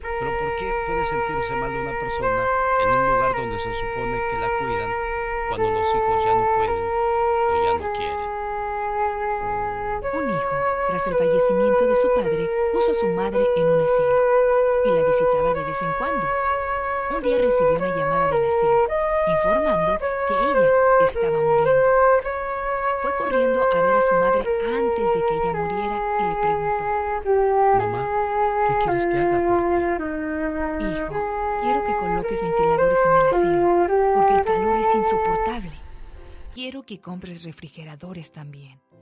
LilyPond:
\new Staff \with { instrumentName = "flute" } { \time 4/4 \tempo 4 = 54 ais'2 c''4 ais'4~ | ais'4 a'4 ais'4 gis'4~ | gis'4 cis''4 b'4 ais'4 | b'2 cis''4. b'8 |
cis''8 ais'8 dis''4 cis''8 c''8 ais'8 c''8 | cis''4 c''4 ais'4 gis'4~ | gis'8 g'8 gis'4 f'4 dis'4 | gis'4 ais'8 c''8 f'8 g'8 a'4 | }